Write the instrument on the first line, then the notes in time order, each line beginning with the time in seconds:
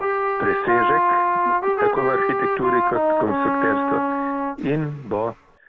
trombone
0.00 G4
0.67 F4
1.62 G4
1.77 G#4
1.96 G4
2.61 F4
2.93 D#4
3.27 C#4